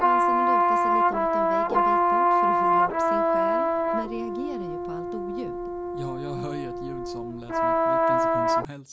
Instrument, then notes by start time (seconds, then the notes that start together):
trombone
0.00 F4
1.12 E4
1.74 F4
2.90 E4
4.05 F4
7.48 E4